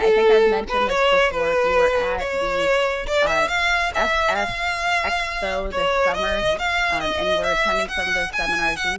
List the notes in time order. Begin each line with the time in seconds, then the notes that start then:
0.00 A4
0.68 B4
0.89 C#5
1.30 B4
2.18 C#5
3.06 D5
3.27 E5
3.48 F5
3.94 E5
4.35 F5
5.71 C#5
6.14 D#5
6.58 F5
7.00 D#5
7.43 E5
7.88 F#5
8.32 G#5
8.76 F#5